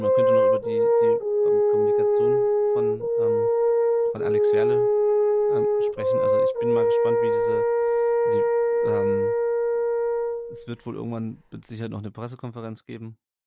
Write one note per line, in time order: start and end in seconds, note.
0.00 0.59 C5
0.63 1.20 A#4
1.20 2.98 G#4
2.99 4.16 A#4
4.16 5.94 G#4
5.96 6.55 C5
6.55 10.71 A#4